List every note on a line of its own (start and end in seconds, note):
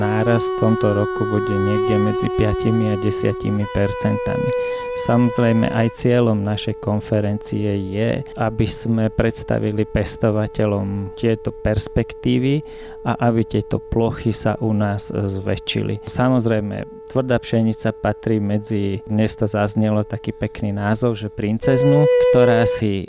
0.00 3.60 F#4
3.60 5.96 B4
5.96 21.56 A4
21.62 22.81 B4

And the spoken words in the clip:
nárast v tomto roku bude niekde medzi 5 a 10 percentami. Samozrejme aj cieľom našej konferencie je, aby sme predstavili pestovateľom tieto perspektívy a aby tieto plochy sa u nás zväčšili. Samozrejme, tvrdá pšenica patrí medzi, dnes to zaznelo taký pekný názov, že princeznú, ktorá si